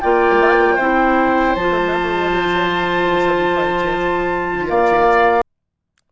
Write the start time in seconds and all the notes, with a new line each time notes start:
0.00 A#3 F4 D5 G5
0.75 C4 E4 C5
1.55 F3 F4 A5
4.68 A#3 D5 F5